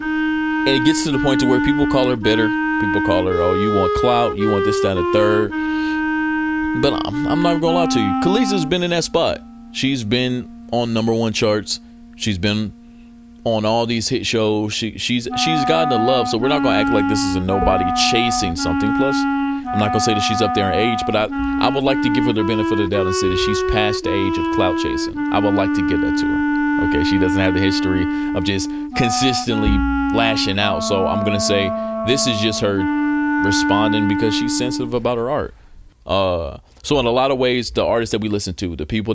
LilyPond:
\new Staff \with { instrumentName = "clarinet" } { \time 4/4 \tempo 4 = 55 dis'4 d'4 dis'4 gis'4 | g'8 f'8 dis'4. d'8 c'4 | ais1~ | ais2 b4 cis'4 |
b4 cis'4 b4. cis'8 | d'8 e'8 fis'4 e'4 d'4~ | d'2~ d'8 b8 cis'4 | a2 d'2 | }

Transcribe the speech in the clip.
and it gets to the point to where people call her bitter. People call her oh you want clout. You want this down the third. But I'm, I'm not gonna lie to you. Kelis has been in that spot. She's been on number one charts. She's been on all these hit shows. She she's she's gotten the love. So we're not gonna act like this is a nobody chasing something. Plus I'm not gonna say that she's up there in age, but I I would like to give her the benefit of the doubt and say that she's past the age of clout chasing. I would like to give that to her. Okay, she doesn't have the history of just consistently lashing out. So I'm gonna say this is just her responding because she's sensitive about her art. Uh, so in a lot of ways, the artists that we listen to, the people